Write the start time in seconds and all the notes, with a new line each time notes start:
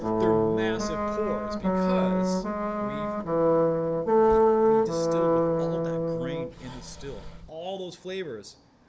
0.00 A2
0.78 G#3
1.63 F#3
2.43 G#3
3.24 E3
4.05 A3
4.85 E3